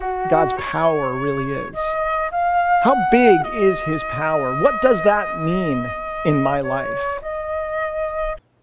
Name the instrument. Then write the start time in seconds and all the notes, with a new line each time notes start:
flute
0.00 F#4
0.56 C#5
1.73 D#5
2.31 F5
2.87 F#5
3.43 D#5
6.62 C#5
7.21 D#5